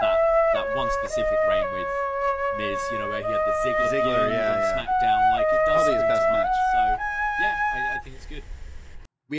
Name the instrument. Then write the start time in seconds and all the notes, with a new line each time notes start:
flute
0.00 E5
0.54 C#5
1.09 D#5
1.62 C#5
3.21 D#5
4.28 E5
4.85 F#5
5.37 D#5
5.90 E5
6.43 F#5
6.97 G#5